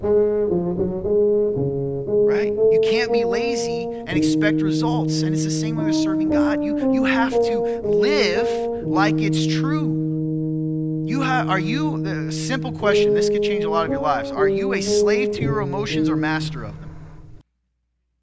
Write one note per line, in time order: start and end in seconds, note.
0.02 0.50 G#3
0.50 0.76 F3
0.77 1.03 F#3
1.03 1.55 G#3
1.56 2.06 C#3
2.06 2.56 G#3
2.56 3.07 A3
3.07 4.10 A#3
4.11 5.77 D#3
5.77 6.28 D#4
6.29 6.79 D4
6.79 7.31 C4
7.31 7.82 A#3
7.82 8.33 G#3
8.33 8.81 A#3
8.81 12.79 D#3
12.82 13.85 G#3
13.87 14.36 C#4
14.36 14.85 G3
14.85 15.36 G#3
15.40 15.89 C#3
15.89 16.41 D#3